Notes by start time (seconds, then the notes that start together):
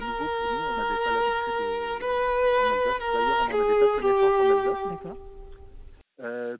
0.00 A#4
2.00 B4
3.00 A#4
3.51 G#4
4.01 G4